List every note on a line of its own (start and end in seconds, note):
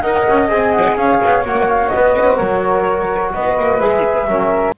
0.00 0.26 D#4
0.00 0.49 A#4
0.00 0.96 D#5
0.00 0.47 F#5
0.28 0.48 C#4
0.48 0.96 C4
0.48 1.43 G#4
0.48 0.71 G#5
0.71 0.95 F#5
0.96 1.20 C#4
0.96 1.93 C#5
0.96 1.44 F5
1.25 1.44 B3
1.44 1.91 A#3
1.44 3.80 F#4
1.44 1.69 F#5
1.69 1.88 F5
1.88 2.39 B3
1.88 2.36 D#5
1.95 2.36 B4
2.36 3.34 F#3
2.36 3.30 A#4
2.36 3.31 C#5
3.33 3.58 B3
3.33 4.29 B4
3.33 3.80 D#5
3.58 3.80 A#3
3.80 4.27 G#3
3.80 4.28 G#4
3.80 4.72 E5
4.27 4.72 F#3
4.27 4.72 C#4
4.27 4.72 A#4